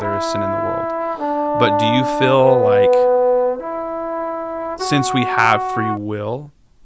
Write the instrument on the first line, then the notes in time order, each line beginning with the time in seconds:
trombone
0.00 E4
1.18 D4
2.39 B3
3.59 E4
4.79 F#4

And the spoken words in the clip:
there is sin in the world. But do you feel like since we have free will,